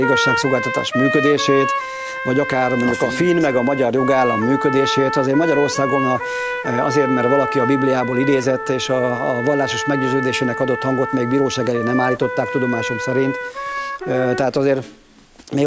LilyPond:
\new Staff \with { instrumentName = "trumpet" } { \time 4/4 \tempo 4 = 133 ais'4 c''4 dis''4 cis''4 | c''1~ | c''8. cis''4 a'2 b'16~ | b'8. cis''4 b'4 a'4~ a'16~ |
a'4.~ a'16 b'4 a'4~ a'16~ | a'1~ | a'2 d''4 b'4~ | b'2 cis''4 fis'4 | }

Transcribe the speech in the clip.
igazságszolgáltatás működését, vagy akár mondjuk a, a finn meg a magyar jogállam működését, azért Magyarországon azért, mert valaki a Bibliából idézett, és a, a vallásos meggyőződésének adott hangot még bíróság elé nem állították tudomásom szerint. Tehát azért még